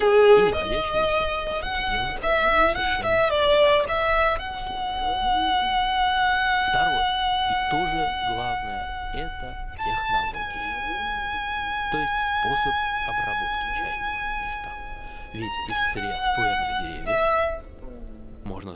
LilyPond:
\new Staff \with { instrumentName = "violin" } { \time 4/4 \tempo 4 = 109 gis'4 dis''2 fis''4 | e''4 fis''8 e''8 d''4 e''4 | fis''1~ | fis''1~ |
fis''4.~ fis''16 a''4 gis''4~ gis''16~ | gis''1~ | gis''1 | ais''8 gis''8 fis''2 e''4 | }